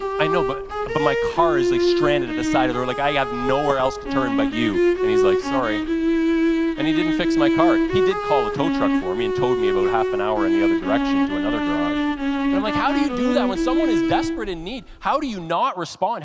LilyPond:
\new Staff \with { instrumentName = "viola" } { \time 4/4 \tempo 4 = 133 g'4. gis'8 ais'4 f'4~ | f'4 dis'4 gis'2~ | gis'4 cis'4 dis'8 f'8 fis'4 | cis'8 dis'8 e'2 dis'4 |
e'4. fis'8 gis'4 cis'4 | fis'2. e'4 | cis'4 d'2 cis'4 | d'8 cis'8 b4 e'2 | }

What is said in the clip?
I know, but but my car is like stranded at the side of the road. Like I have nowhere else to turn but you. And he's like, sorry. And he didn't fix my car. He did call a tow truck for me and towed me about half an hour in the other direction to another garage. But I'm like, how do you do that when someone is desperate in need? How do you not respond?